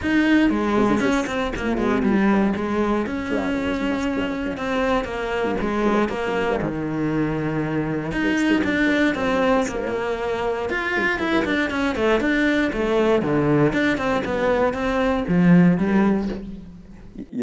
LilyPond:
\new Staff \with { instrumentName = "cello" } { \time 4/4 \tempo 4 = 118 dis'4 gis4 cis'8 c'8 ais8 gis8 | g4 gis4 cis'2~ | cis'4 c'4 ais4 gis4 | ais4 dis2. |
dis'4 d'4 c'4 ais4~ | ais4 f'4 e'8 d'8 cis'8 a8 | d'4 a4 d4 d'8 c'8 | b4 c'4 f4 g4 | }